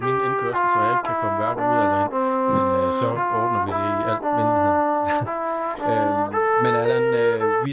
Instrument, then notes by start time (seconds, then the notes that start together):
trombone
0.00 G4
0.53 F4
1.04 E4
1.58 D4
2.11 C4
3.15 F4
3.70 E4
4.22 D4
5.25 E4
5.78 D4
6.32 A4
6.84 A#4
7.39 A4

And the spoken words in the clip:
min indkørsel, så jeg ikke kan komme hverken ud eller ind. Men øh, så ordner vi det i al mindelighed. øhm, men Allan, øh, vi